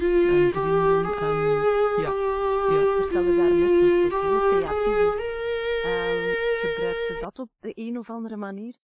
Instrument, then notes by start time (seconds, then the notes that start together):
viola
0.00 F4
0.54 G4
1.03 G#4
2.05 G4
3.10 F4
4.11 G4
4.66 G#4
5.18 A#4